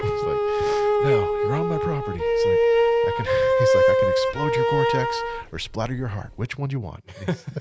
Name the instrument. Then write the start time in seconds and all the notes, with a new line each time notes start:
violin
0.00 G#4
2.17 A#4
3.25 C5
4.33 A#4